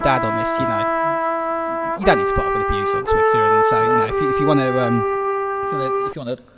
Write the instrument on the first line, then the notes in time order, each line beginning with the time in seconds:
trombone
0.00 E4
2.02 G4
3.06 A4
4.08 G4